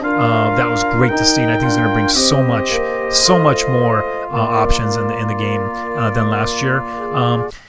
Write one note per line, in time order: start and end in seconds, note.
0.00 1.07 D4
0.00 1.09 F4
0.00 2.17 A#4
0.00 1.08 F5
1.08 1.61 D#4
1.08 1.63 D#4
1.08 2.14 G5
1.61 2.14 D4
1.61 2.15 F4
2.14 2.67 C4
2.14 3.22 G4
2.14 4.32 C5
2.14 4.28 D#5
2.69 3.23 A#3
3.23 4.30 A3
3.23 7.51 F4
4.30 7.51 A#3
4.30 6.97 A#4
4.30 7.51 D5
6.97 7.51 G#4